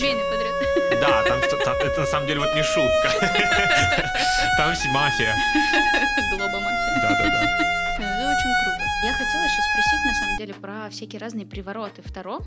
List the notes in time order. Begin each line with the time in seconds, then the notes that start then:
0.00 C#5
2.39 D#5
3.18 F5
4.01 F#5
4.79 G#5
6.38 F5
8.01 F#5
8.79 G#5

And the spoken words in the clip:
семейный подряд. Да, там, там- это на самом деле вот не шутка. Там мафия. Глоба мафия. Да-да-да. Это очень круто. Я хотела еще спросить, на самом деле, про всякие разные привороты второ.